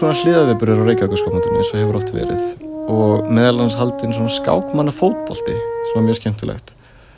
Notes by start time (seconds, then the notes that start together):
0.00 F4
0.65 F#4
1.07 G#4
1.27 A#4
1.70 G#4
1.90 F#4
2.12 F4
2.60 D#4
3.43 C#4
4.92 D#4
5.33 A#4